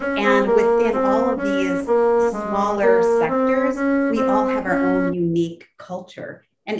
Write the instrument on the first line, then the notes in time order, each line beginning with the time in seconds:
bassoon
0.00 C#4
0.22 C4
0.46 A#3
0.92 C4
1.36 C#4
1.86 A#3
2.32 G#3
2.81 A#3
3.28 C4
3.74 C#4
4.15 C4
4.66 C#4